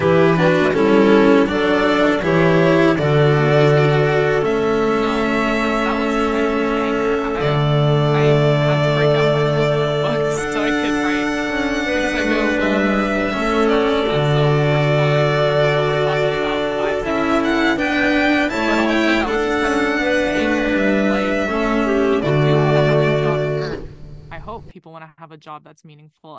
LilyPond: <<
  \new Staff \with { instrumentName = "violin" } { \time 4/4 \tempo 4 = 81 b'4 a'4 d''4 cis''4 | d''2 e''2~ | e''2 d''2~ | d''2 fis''2~ |
fis''4 e''4. d''4.~ | d''2. e''8 fis''8 | g''4 a''8 g''8 fis''2 | e''2 d''2 | }
  \new Staff \with { instrumentName = "clarinet" } { \time 4/4 g'8 fis'8 e'4 a'4 g'4 | a'1~ | a'1~ | a'1 |
b'2 a'2~ | a'1 | b'4 cis''4 a'4 b'4~ | b'4 a'8 g'8 fis'2 | }
  \new Staff \with { instrumentName = "cello" } { \time 4/4 e'8 d'8 cis'4 d'4 e'4 | fis'2 cis'2~ | cis'2 a2~ | a2 d'2~ |
d'2 cis'4 fis'4~ | fis'2. e'4 | d'4 e'4 d'2~ | d'4 cis'4 a2 | }
  \new Staff \with { instrumentName = "double bass" } { \time 4/4 e4 g4 fis4 e4 | d2 a2~ | a2 d2~ | d2 d'4. cis'8 |
b8 a8 g4 a4 d4~ | d2 d'4 cis'4 | b4 a4 d'8 cis'8 b8 a8 | g4 a4 d2 | }
>>